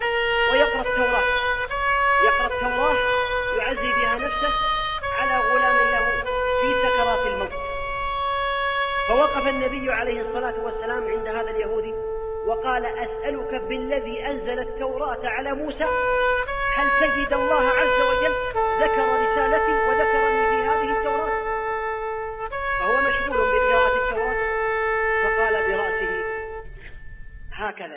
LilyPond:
\new Staff \with { instrumentName = "oboe" } { \time 4/4 \tempo 4 = 72 ais'4 b'4 cis''4 b'4~ | b'8 cis''8 dis''4 cis''4. b'8~ | b'4 cis''2. | a'1~ |
a'2. b'8. cis''16~ | cis''8. b'4. a'4.~ a'16~ | a'2. cis''4 | b'4 a'2. | }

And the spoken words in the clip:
ويقرأ التوراة. يقرأ التوراة يعزي بها نفسه على غلام له في سكرات الموت. فوقف النبي عليه الصلاة والسلام عند هذا اليهودي وقال أسألك بالذي أنزل التوراة على موسى هل تجد الله عز وجل ذكر رسالتي وذكرني في هذه التوراة؟ فهو مشغول بقراءة التوراة فقال برأسه هكذا